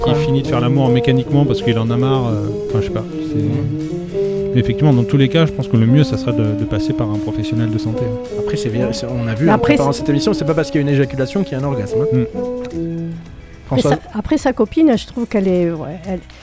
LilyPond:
\new Staff \with { instrumentName = "tuba" } { \time 4/4 \tempo 4 = 146 ais4 dis4 ais4 dis8 g8 | ais8 gis8 g8 dis8 gis8 g8 f8 dis8 | d4 dis8 f8 g2~ | g2~ g16 c'4 d'8.~ |
d'16 dis'2. b8.~ | b16 gis4 cis'2 ais8.~ | ais16 dis'4 cis'2~ cis'8.~ | cis'8 b8 a4 b4 e4 | }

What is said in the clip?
quoi. Il finit de faire l'amour mécaniquement parce qu'il en a marre. euh, Enfin, je sais pas. c'est-. Mais effectivement, dans tous les cas, je pense que le mieux, ça serait de, de passer par un professionnel de santé. hein. Après, c'est c'est- on a vu Mais en après, préparant cette émission, c'est pas parce qu'il y a une éjaculation qu'il y a un orgasme. hein. Mm. Après François, sa, après, sa copine, je trouve qu'elle est, ouais, elle,